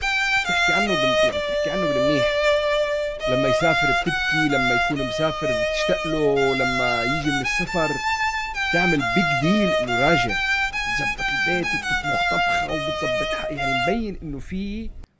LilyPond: \new Staff \with { instrumentName = "violin" } { \time 4/4 \tempo 4 = 137 g''4 f''4 dis''4 d''4~ | d''2.~ d''16 dis''8.~ | dis''16 f''4 fis''4 f''4 dis''8.~ | dis''2~ dis''8 f''4.~ |
f''8 fis''8 gis''8 a''2 g''8~ | g''8 f''4 dis''4 f''4 g''8~ | g''8 gis''4 g''4 gis''8 fis''8 f''8~ | f''4 dis''2 f''4 | }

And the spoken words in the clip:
بتحكي عنه يعني بتحكي عنه بالمنيح. لما يسافر بتبكي لما يكون مسافر بتشتاق له لما يجي من السفر تعمل بيج ديل إنه راجع. بتتظبط البيت وبتطبخ طبخة وبتظبط يعني مبين إنه في